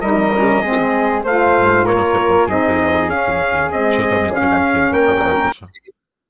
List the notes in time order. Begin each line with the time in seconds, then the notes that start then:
0.00 G3 D#4 A#4 D#5
0.34 C#4
0.61 G#3 C4 G#4
1.23 A3 F4 C5 F5
1.85 A#3 A#4 C#5
2.46 C4 D#4 G#4 D#5
3.07 C#4 F5
3.71 G#3 C4 D#5
4.30 C#4 F5
4.91 A#3 A#4 G5